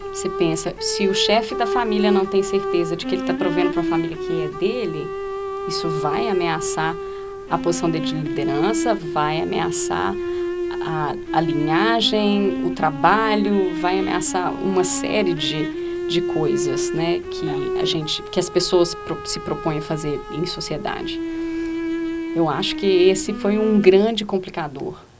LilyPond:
\new Staff \with { instrumentName = "viola" } { \time 4/4 \tempo 4 = 80 g'4 a'4 g'8 fis'8 g'4 | c'8 d'8 e'8 fis'8 g'2~ | g'2 c'4 e'4 | f'2. e'4 |
c'4 cis'4 dis'4 cis'4~ | cis'8 dis'8 f'2 fis'4 | gis'1 | e'2 dis'4 b4 | }